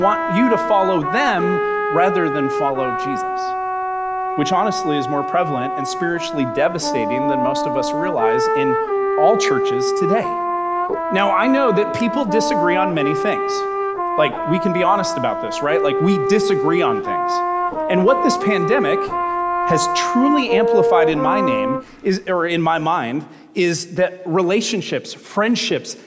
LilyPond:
\new Staff \with { instrumentName = "trombone" } { \time 4/4 \tempo 4 = 88 e'4. fis'8 gis'2 | fis'1~ | fis'4 e'4 d'2 | a'4 g'2 f'4 |
e'2 d'4 g'4~ | g'8 f'8 e'2 g'4~ | g'4 f'4 dis'8 f'8 g'4 | f'2 ais4 c'4 | }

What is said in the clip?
want you to follow them rather than follow Jesus, which honestly is more prevalent and spiritually devastating than most of us realize in all churches today. Now, I know that people disagree on many things. Like, we can be honest about this, right? Like, we disagree on things. And what this pandemic has truly amplified in my name is or in my mind is that relationships friendships